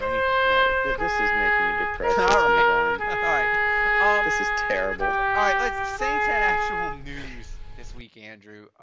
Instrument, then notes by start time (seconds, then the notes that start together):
oboe
0.00 C5
0.98 G#4
2.02 A#4
2.98 G#4
4.99 G4
5.99 G#4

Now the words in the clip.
or anything. All right, th- this is making me depressed. Let's right. move on. All right, um, this is terrible. All right, let's Saints had actual news this week, Andrew.